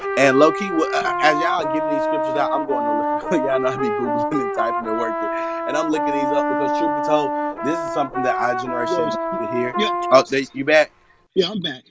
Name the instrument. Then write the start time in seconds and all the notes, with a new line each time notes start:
trombone
0.00 G4
1.05 F4
1.61 D#4
2.68 D4
3.24 D#4
3.51 G4
3.78 G#4
4.04 D4
4.31 G4
4.56 F4
4.84 E4
5.93 D4
7.56 E4
8.14 F#4
8.66 E4
9.72 F4